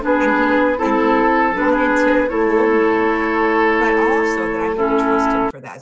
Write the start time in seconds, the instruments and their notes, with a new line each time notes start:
0.00 bassoon B3, clarinet D4, oboe G#4, flute B4
0.77 bassoon C4, clarinet E4, oboe A4, flute A4
1.53 bassoon B3, clarinet D4, flute B4
1.72 oboe G#4
2.28 bassoon A3, clarinet E4, oboe A4, flute C#5
4.76 clarinet C#4, oboe E4, flute A4